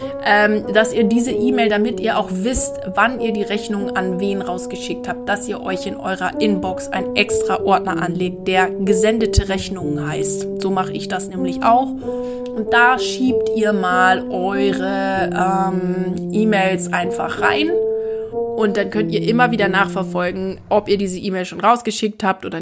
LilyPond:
\new Staff \with { instrumentName = "tuba" } { \time 4/4 \tempo 4 = 95 cis'4 b8 ais8 gis4 fis4 | cis'4 ais4 b2~ | b4 cis'4 d'8 cis'8 b8 a8 | g8 e8 fis8 g8 a8 g8 fis8 d8 |
g2 c'4 b4 | a8 g8 a4 b4 c'4 | f2. ais8 gis8 | a4 ais4 e4 f4 | }